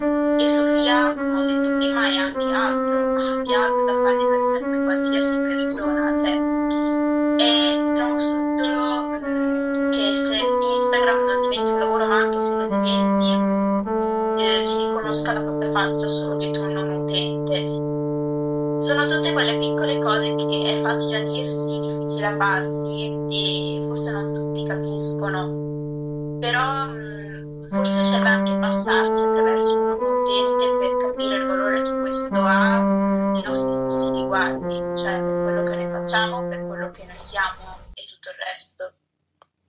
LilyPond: \new Staff \with { instrumentName = "bassoon" } { \time 4/4 \tempo 4 = 52 d'4 cis'4 c'4 b4 | cis'4 d'2. | cis'4 b4 a4 g4 | a4 d2.~ |
d1~ | d1 | g4 a4 b4 c'4 | g4 c4 f2 | }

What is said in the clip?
e Sofia, come ho detto prima, è anche altro, ha anche altro da fare nella vita come qualsiasi persona. Cioè, e trovo subdolo mh, mm, che se Instagram non diventi un lavoro, ma anche se lo diventi, eh, si riconosca la propria faccia solo dietro un nome utente. Sono tutte quelle piccole cose che è facile a dirsi, difficile a farsi e forse non tutti capiscono. Però mh, mm, forse serve anche passarci attraverso un nome utente per capire il valore che questo ha nei nostri stessi riguardi, cioè per quello che noi facciamo, per quello che noi siamo e tutto il resto.